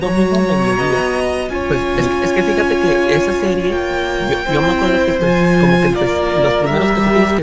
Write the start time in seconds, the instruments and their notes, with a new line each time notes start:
0.00 cello F#3, viola F#4, violin C#5 A#5
0.77 cello B3, violin D#5
1.48 cello C#4, viola F4, violin C#5 G#5
3.70 cello A#3, violin G5
4.44 cello C4, viola E4, violin C5
5.19 cello F3, viola F4, violin G#5
5.93 cello A#3, violin A#4 D5
6.65 cello G3, viola G4, violin E5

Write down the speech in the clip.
domingo a mediodía. Pues es que, es que fíjate que esa serie, yo, yo me acuerdo que pues como que empecé, los primeros capítulos que